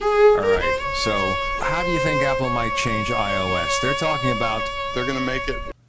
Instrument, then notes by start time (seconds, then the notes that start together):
viola
0.00 G#4
0.42 A#4
0.61 C5
0.79 C#5
1.63 C5
2.44 C#5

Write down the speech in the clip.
All right. So, how do you think Apple might change iOS? They're talking about they're going to make it